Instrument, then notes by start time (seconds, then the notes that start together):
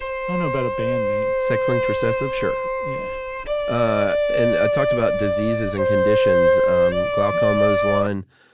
violin
0.00 C5
3.46 D5
5.77 C5
6.91 D5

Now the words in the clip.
I don't know about a band name. Sex linked recessive, sure. Yeah. Uh, and I talked about diseases and conditions. Um, glaucoma is one,